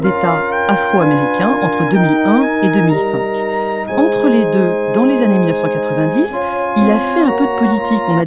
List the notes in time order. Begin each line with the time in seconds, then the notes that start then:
0.00 C#4 F4 A#4 F5
0.51 G5
0.96 D4 B4 G#5
1.44 A#4
1.93 D#4 G5
2.41 G#5
2.89 G3 A#5
3.87 G#3 C5 G#5
6.30 C#4 F4 C#5
6.79 C4
7.25 A#3 F#4 A#5
7.76 F4